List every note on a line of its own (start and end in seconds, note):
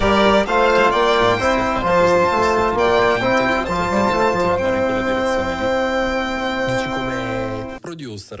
0.00 0.45 G3
0.00 0.46 G4
0.00 0.45 A#4
0.00 0.46 D5
0.46 0.93 A3
0.46 1.40 F4
0.46 0.91 C5
0.46 0.92 F5
0.91 1.39 A#3
0.91 1.36 D5
0.91 1.83 G5
1.38 1.83 C4
1.38 1.82 E4
1.38 2.75 C5
1.82 2.29 F3
1.82 3.19 F4
1.82 2.77 A5
2.30 2.74 A3
2.74 3.19 A#3
2.74 3.20 D5
2.74 3.65 G5
3.20 3.65 C4
3.20 3.67 E4
3.20 7.78 C5
3.65 3.90 F3
3.65 4.60 F4
3.65 4.56 A5
3.90 4.11 G3
4.11 4.32 A3
4.32 4.55 F3
4.58 7.78 C4
4.58 7.78 E4
4.58 7.78 G5